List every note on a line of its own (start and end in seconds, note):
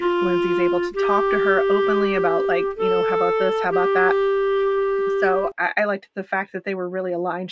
0.00 0.92 F4
0.93 2.76 G4
2.76 3.68 A4
3.69 5.52 G4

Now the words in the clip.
Lindsay's able to talk to her openly about like you know how about this? How about that? So I, I liked the fact that they were really aligned.